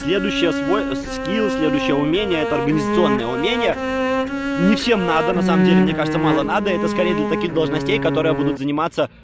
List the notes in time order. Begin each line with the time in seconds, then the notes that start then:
0.00 C#4
1.05 C4
2.16 A#3
2.70 G#3
3.19 A#3
3.74 C4
4.27 C#4
4.82 A#3
5.34 F#3
5.89 D#3
6.41 G#3
7.50 C#3